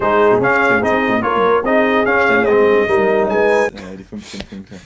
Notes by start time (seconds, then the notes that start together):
0.00 G#3 D#4 G#4 C5
0.39 C#4 F5
0.81 C4 D#4 D#5
1.22 A#3 F4 A#4 C#5
1.63 C4 D#4 G#4 D#5
2.05 C#4 F5
2.45 G#3 C4 D#5
2.87 G3 D#4 A#4
3.28 G#3 B4 G#5